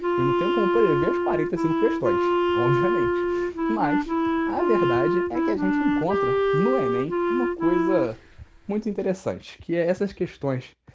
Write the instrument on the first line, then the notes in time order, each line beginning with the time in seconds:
clarinet
0.00 F4
1.52 E4
2.01 F4
3.54 E4
3.78 D4
4.05 E4
4.55 F4
5.30 E4
5.55 D4
6.06 G4
7.07 F4
7.56 E4